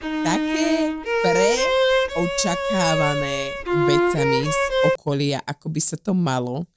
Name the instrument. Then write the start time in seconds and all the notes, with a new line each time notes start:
violin
0.01 D#4
1.04 A#4
1.56 C5
2.08 C#5
3.65 F4
4.16 A#4
4.44 C#5
4.70 C5